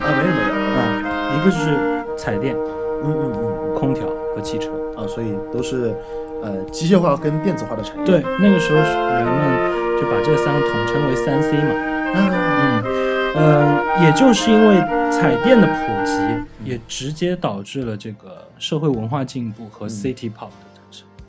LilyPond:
<<
  \new Staff \with { instrumentName = "flute" } { \time 4/4 \tempo 4 = 117 dis''2 f''2 | g''1~ | g''1~ | g''1~ |
g''4 f''4 dis''4 d''4~ | d''2 g''2~ | g''4 dis''4 f''4 g''4 | f''2 g''2 | }
  \new Staff \with { instrumentName = "oboe" } { \time 4/4 g'8 gis'8 ais'4 c''4 ais'4~ | ais'1~ | ais'1~ | ais'1 |
c''2 a'4 ais'4~ | ais'2.~ ais'8 c''8 | d''4 c''4. ais'4. | c''4 ais'2. | }
  \new Staff \with { instrumentName = "clarinet" } { \time 4/4 dis'2. d'4 | dis'1~ | dis'1~ | dis'1~ |
dis'4 f'2.~ | f'2 dis'2 | d'4 g'4 f'4 dis'8 d'8 | dis'4 d'4 dis'4 d'4 | }
  \new Staff \with { instrumentName = "bassoon" } { \time 4/4 c'4 g4 gis4 ais4 | dis1~ | dis1~ | dis2 dis'4. d'8 |
c'8 ais8 a4 f4 ais4~ | ais4 ais,4 dis4 dis'4 | b4 c'4 d'4 dis'4 | gis4 ais4 dis2 | }
>>